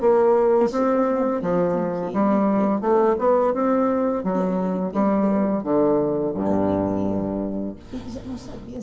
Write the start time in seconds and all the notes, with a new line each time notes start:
0.00 A#3
0.71 C4
1.41 F3
2.13 G3
2.80 A3
3.18 B3
3.53 C4
4.24 F#3
4.93 G3
5.63 D3
6.34 G2